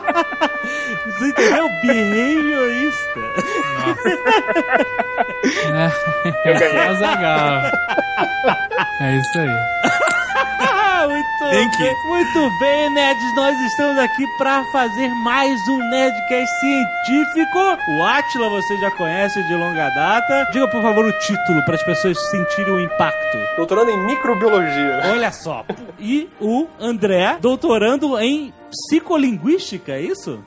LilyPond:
\new Staff \with { instrumentName = "trumpet" } { \time 4/4 \tempo 4 = 76 d''2 e''4 d''4 | cis''4 b'2 d''4 | dis''4 f''4 g''4 gis''4 | f''4 g''4 a''4 ais''4~ |
ais''4 a''4 ais''2 | f''2 g''8 gis''8 ais''4 | gis''4 g''8 f''8 dis''4 f''8 dis''8 | d''4 dis''4 c''4 f''4 | }